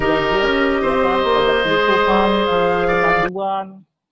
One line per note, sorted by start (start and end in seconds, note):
0.00 0.40 D#4
0.00 1.64 G4
0.00 0.81 A#4
0.00 2.45 D#5
0.42 0.82 C#4
0.82 1.23 C4
0.82 2.87 C5
1.23 1.65 A#3
1.65 2.06 G#3
1.65 3.29 G#4
2.06 2.47 G3
2.45 3.29 F3
2.45 3.27 F5
2.87 3.28 D5